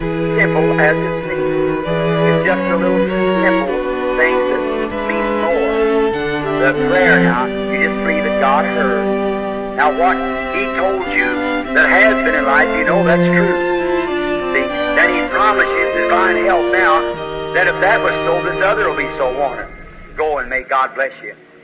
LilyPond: <<
  \new Staff \with { instrumentName = "violin" } { \time 4/4 \tempo 4 = 98 b'2. d''4 | cis''8 b'8 cis''4 b'2 | e''2 fis''8 e''8 fis''4 | d''1 |
e''2 f''16 g''16 f''8 e''4~ | e''8 f''8 a''2. | g''8 f''8 dis''2 d''4 | dis''1 | }
  \new Staff \with { instrumentName = "violin" } { \time 4/4 gis'2 b'2~ | b'4 ais'4 fis'2 | b'4 a'4. g'8 a'4 | g'1~ |
g'1 | c''2. d''4~ | d''4 c''2 ais'4~ | ais'1 | }
  \new Staff \with { instrumentName = "viola" } { \time 4/4 e'2 fis'4 gis'4 | cis'4 fis'8 e'8 d'2~ | d'4 cis'4 d'4 c'4 | b1 |
c'2 d'4 c'4~ | c'4 f'2. | d'4 g'4 f'2 | g'1 | }
  \new Staff \with { instrumentName = "cello" } { \time 4/4 e2 dis4 e4 | fis2 b4. a8 | gis4 a4 d4. f8 | g1 |
c'2 b4 c'4 | a4 f4 f'8 e'8 d'8 c'8 | b4 c'8 ais8 a4 ais4 | dis1 | }
>>